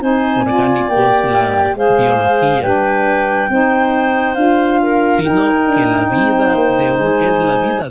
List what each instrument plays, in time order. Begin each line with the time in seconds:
0.00 tuba C4, saxophone D#4, clarinet C5, flute G#5
0.45 saxophone F4, clarinet D5
0.88 tuba A#3, saxophone G4, flute G5
1.74 tuba G#3, saxophone G#4, clarinet C5, flute F5
2.62 tuba G3, saxophone D4, clarinet B4, flute G5
3.49 tuba C4, saxophone D#4, clarinet C5
4.34 tuba D4, saxophone F4, flute F5
4.82 clarinet A#4
5.22 saxophone D#4, tuba D#4, flute G5
5.66 tuba D4
6.09 tuba C4, clarinet C5
6.54 tuba A#3
6.97 tuba G#3, flute G#5